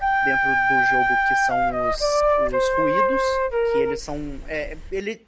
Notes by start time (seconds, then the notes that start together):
0.00 G5
1.50 F5
1.71 D#5
2.00 D5
2.51 C5
3.50 A#4